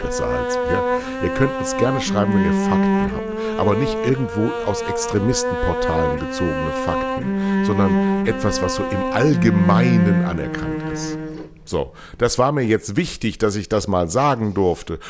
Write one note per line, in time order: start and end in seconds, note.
0.00 1.01 B3
1.01 2.05 C4
2.05 3.08 G3
3.09 4.12 A3
4.12 5.16 A#3
5.16 6.18 B3
6.18 7.21 C4
7.22 8.25 G3
8.28 9.31 C4
9.31 10.32 F3
10.32 11.36 D#3